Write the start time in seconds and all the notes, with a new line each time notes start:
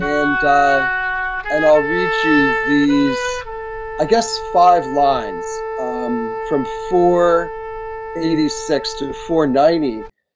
0.00 F#4
1.43 G#4
1.73 A4
2.88 B4
3.44 A4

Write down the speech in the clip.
and, uh, and I'll read you these, I guess, five lines, um, from 486 to 490,